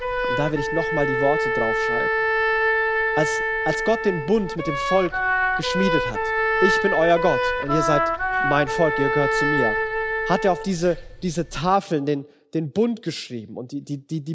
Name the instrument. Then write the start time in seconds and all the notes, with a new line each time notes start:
oboe
0.00 B4
0.54 A4
4.58 C#5
5.11 F#4
5.62 B4
6.14 A4
7.14 B4
7.67 E4
8.17 F#4
8.66 A4